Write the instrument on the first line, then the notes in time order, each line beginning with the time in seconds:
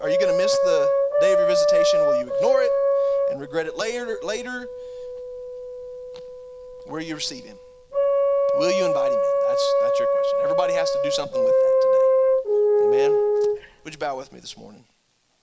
horn
0.00 C#5
1.11 D5
2.27 C#5
3.40 B4
7.91 C#5
11.32 C5
12.45 G#4